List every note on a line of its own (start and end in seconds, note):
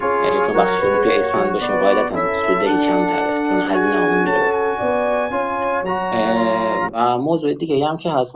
0.00 0.54 C#4
0.00 0.50 F4
0.00 0.52 G#4
0.00 1.58 C#5
0.52 0.80 F#3
0.52 2.12 F#4
0.52 0.78 A#4
0.78 1.06 G#3
0.78 1.03 B4
1.03 1.33 A#3
1.03 1.56 C#5
1.34 1.59 F#3
1.58 2.12 B3
1.58 2.10 B4
1.58 2.13 D5
2.10 2.66 C#4
2.10 2.63 E4
2.10 3.70 A4
2.10 2.66 E5
2.63 3.69 D4
2.63 4.24 D4
2.63 3.72 F#5
3.73 5.30 F#4
3.73 4.25 G#4
3.73 4.26 G#5
4.24 4.77 C#4
4.24 4.77 A4
4.24 4.52 A5
4.52 5.84 G#5
4.77 5.30 B3
4.77 5.30 D5
5.30 5.82 C#4
5.30 5.83 F4
5.30 6.89 C#5
5.82 6.88 F#3
5.82 6.37 F#4
5.82 6.89 A#5
6.37 6.89 F4